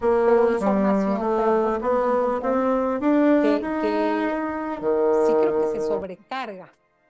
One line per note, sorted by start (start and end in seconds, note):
0.01 0.59 A#3
0.59 1.19 G3
1.19 1.79 A3
1.81 2.41 B3
2.42 3.00 C4
3.00 3.60 D4
3.61 4.80 D#4
4.80 6.00 D#3